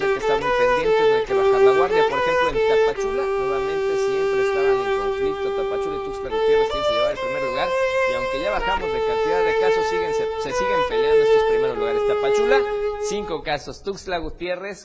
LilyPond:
\new Staff \with { instrumentName = "violin" } { \time 4/4 \tempo 4 = 143 g'8 a'8 b'4 a'4 g'4~ | g'8 a'8 b'4 a'4 g'4~ | g'1~ | g'2. a'4 |
d''4 c''2.~ | c''8 ais'8 a'2.~ | a'4 b'4 a'2 | gis'1 | }